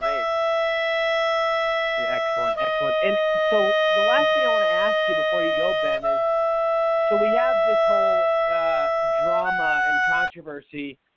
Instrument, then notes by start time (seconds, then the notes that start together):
clarinet
0.01 E5
2.56 D#5
6.02 E5
9.43 F#5